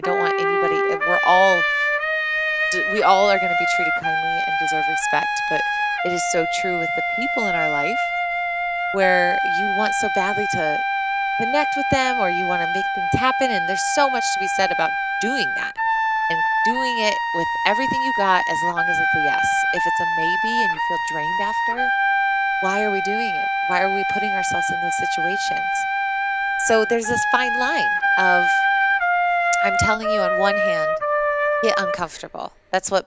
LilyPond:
\new Staff \with { instrumentName = "trumpet" } { \time 4/4 \tempo 4 = 60 g'4 d''4 dis''4 f''4 | g''4 gis''4 f''2~ | f''4 g''2.~ | g''2.~ g''8. a''16~ |
a''8. ais''2 g''4 a''16~ | a''8. ais''4 g''2~ g''16~ | g''2. gis''4 | g''4 f''4 dis''4 d''4 | }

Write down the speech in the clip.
don't want anybody, eh, we're all we all are going to be treated kindly and deserve respect, but it is so true with the people in our life where you want so badly to connect with them or you want to make things happen. And there's so much to be said about doing that and doing it with everything you got as long as it's a yes. If it's a maybe and you feel drained after, why are we doing it? Why are we putting ourselves in those situations? So there's this fine line of, I'm telling you on one hand, get uncomfortable. That's what